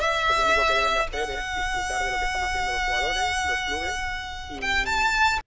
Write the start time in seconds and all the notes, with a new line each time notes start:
0.00 E5
1.12 F#5
4.61 G5
4.85 A5